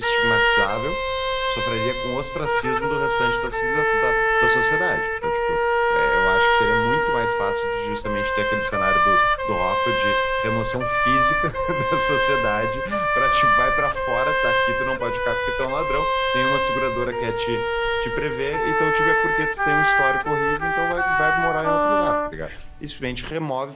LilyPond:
\new Staff \with { instrumentName = "oboe" } { \time 4/4 \tempo 4 = 86 ais'4 c''2~ c''8 ais'16 a'16 | ais'4 a'2~ a'8 ais'8~ | ais'2.~ ais'8 c''8~ | c''8 d''4 c''2 d''8~ |
d''8 c''2 d''4. | c''4. b'4 c''4.~ | c''8 ais'2 a'4. | g'4 a'8 g'8 fis'4 d'4 | }